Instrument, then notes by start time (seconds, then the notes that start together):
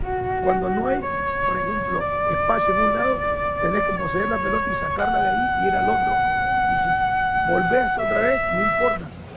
flute
0.02 F#4
1.01 C#5
2.00 D5
3.98 C#5
4.98 F#5
7.97 E5